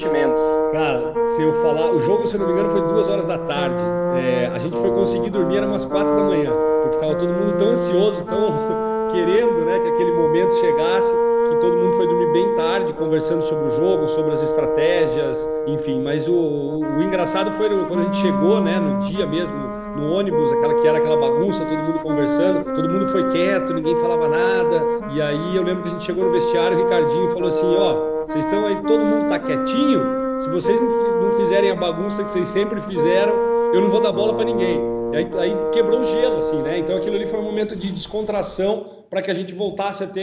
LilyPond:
\new Staff \with { instrumentName = "bassoon" } { \time 4/4 \tempo 4 = 51 dis4 ais4 e4 f4 | ais,8 c8 d8 dis8 f4 a4 | ais2. dis4~ | dis2~ dis16 dis'4 g8.~ |
g16 gis4 ais4 dis'8 d'8 c'8.~ | c'16 ais4 gis4 ais4 dis8. | dis'8 d'8 c'4 ais4 gis4 | ais4 ais,4 dis2 | }